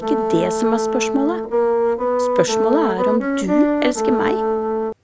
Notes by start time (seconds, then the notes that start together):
0.00 A3
1.50 A#3
1.97 B3
2.46 A3
2.96 B3
3.18 C#4
3.47 D4
3.94 A3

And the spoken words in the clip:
ikke det som er spørsmålet? Spørsmålet er om du elsker meg.